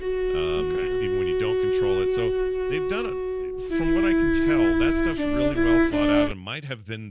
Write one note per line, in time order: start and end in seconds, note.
0.00 3.70 F#4
3.70 5.18 E4
5.18 5.55 D4
5.55 5.92 E4
5.92 6.29 D4